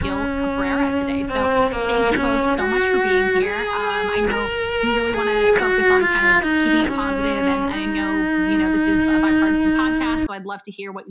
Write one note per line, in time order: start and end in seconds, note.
0.01 1.29 C#4
1.29 1.71 C4
1.71 2.14 A#3
2.16 2.58 C#4
2.58 3.42 F#4
3.42 4.28 G#4
4.31 5.14 A#4
5.14 5.57 G#4
5.59 6.00 F#4
6.00 6.42 F4
6.42 6.85 D#4
6.88 7.71 C#4
7.71 10.27 D#4